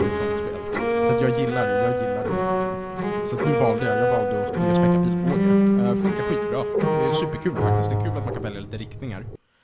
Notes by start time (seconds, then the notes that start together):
0.00 G#3
0.78 A#3
1.50 B3
2.29 F#3
3.02 G#3
3.43 A#3
3.79 B3
4.55 F3
5.31 G3
6.07 G#3
6.81 D#3
7.58 G#2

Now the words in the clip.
det är ett sånt spel. Så att jag gillar, jag gillar det liksom. Så att nu valde jag, jag valde att börja späcka pilbåge. Uh, funkar skitbra. Det är superkul faktiskt. Det är kul att man kan välja lite riktningar.